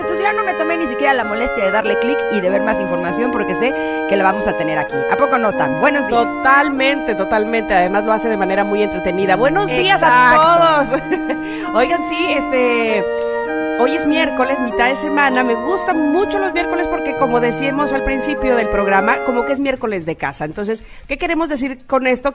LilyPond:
<<
  \new Staff \with { instrumentName = "trumpet" } { \time 4/4 \tempo 4 = 98 dis''2 f''4 g''4 | gis''2 g''4 gis''4 | g''4 gis''4 f''4 g''4~ | g''1~ |
g''2. f''4~ | f''4 ais''4 g''4 gis''4 | ais''2 gis''4 g''4~ | g''4 gis''4 dis''4 f''4 | }
  \new Staff \with { instrumentName = "horn" } { \time 4/4 c''2 cis''2 | c''4 ais'2 c''4 | cis''4 c''4 ais'2~ | ais'1~ |
ais'1~ | ais'4 d''4 dis''2~ | dis''2. ais'4~ | ais'4 c''2 cis''4 | }
  \new Staff \with { instrumentName = "trombone" } { \time 4/4 gis'2. ais'4 | dis'4 f'4 dis'2 | ais'4 dis'4 f'4 dis'4~ | dis'1~ |
dis'2. f'4~ | f'4 ais'2 dis'8 f'8 | g'4 f'4 dis'2~ | dis'2 gis'2 | }
  \new Staff \with { instrumentName = "tuba" } { \time 4/4 gis2 cis'4 ais4 | c'4 d'4 dis'4 gis4 | ais4 c'4 d'4 dis'4~ | dis'2. dis4~ |
dis2 dis'2 | d'4 ais4 dis'4 c'4 | g4 gis8 ais8 c'8 d'8 dis'4 | dis4 gis2 cis'4 | }
>>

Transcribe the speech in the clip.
Entonces ya no me tomé ni siquiera la molestia de darle clic y de ver más información porque sé que la vamos a tener aquí. ¿A poco no tan? Buenos días. Totalmente, totalmente. Además lo hace de manera muy entretenida. Buenos días a todos. Oigan, sí, este... Hoy es miércoles, mitad de semana. Me gustan mucho los miércoles porque, como decíamos al principio del programa, como que es miércoles de casa. Entonces, ¿qué queremos decir con esto?